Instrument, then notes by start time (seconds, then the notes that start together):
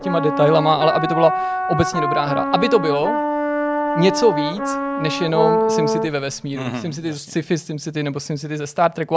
trombone
0.00 C#4
0.80 F#4
1.93 F4
2.26 C#4
3.03 D4
4.56 C#4
5.33 A3